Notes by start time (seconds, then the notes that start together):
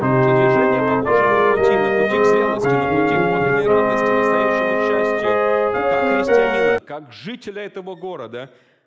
0.00 C3 D#4 G4 C5
0.53 C4
0.78 A4
1.04 A#3 F4 A#4 D5
1.30 G#3
1.56 G3 A#3 D#5
2.08 G#3 C4 G#4
2.62 C#3 C#4 F5
2.88 D#3
3.15 F3
3.40 C#3
3.64 G#3 C4 D#5
5.22 G#4 C5
5.73 C#4 C#5 F5
5.99 C4
6.27 A#3 A#4 F#5